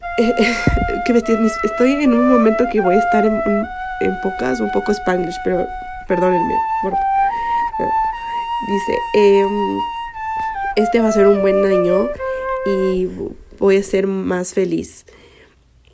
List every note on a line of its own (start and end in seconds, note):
0.01 1.21 F5
1.21 2.03 E5
2.03 2.43 D5
2.43 2.62 E5
2.62 2.73 F5
2.77 2.83 G5
2.83 3.24 F5
3.24 3.62 E5
3.62 6.06 F#5
6.08 6.90 A5
6.90 7.29 G5
7.29 7.69 A#5
7.71 8.12 A5
8.12 10.14 A#5
10.14 10.54 A5
10.54 10.74 G5
10.74 10.95 F5
10.95 11.34 E5
11.34 12.15 D5
12.18 12.99 C5